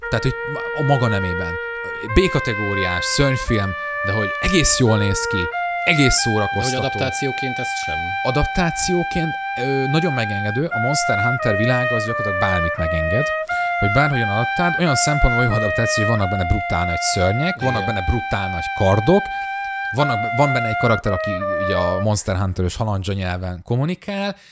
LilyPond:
\new Staff \with { instrumentName = "trumpet" } { \time 4/4 \tempo 4 = 87 ais'2. c''4~ | c''4 d''2 ais'4 | f''4 g''2.~ | g''2.~ g''8 f''8~ |
f''8 dis''4 d''4 dis''4 f''8~ | f''8 g''4 f''4 dis''4 f''8~ | f''4. g''2~ g''8~ | g''4 f''4. dis''8 d''4 | }